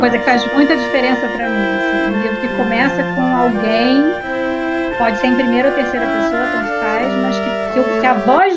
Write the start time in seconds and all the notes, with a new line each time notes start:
0.00 A#3 F4 D5 A#5
1.40 E4 C5 G5
2.09 A3 F4 A5
2.46 G3
2.82 F3
3.16 D5
3.34 E5
3.52 A#3 D5 G5
4.20 C4 E4 C5
4.90 F4 A5
5.60 B3 D5 G5
5.94 C#4 E4 E5
6.30 D4 F4 F5
6.63 A4 D5
6.99 G3 A#4 E5
7.66 A3 A4 C#5
8.05 G4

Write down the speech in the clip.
coisa que faz muita diferença para mim, assim, um livro que começa com alguém, pode ser em primeira ou terceira pessoa, tanto faz, mas que, que, que a voz